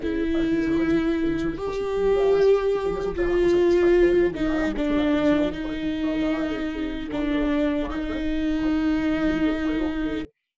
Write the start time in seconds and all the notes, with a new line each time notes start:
0.03 E4
1.57 G4
3.15 F4
4.34 D#4
4.77 D4
5.52 D#4
7.11 D4
7.89 D#4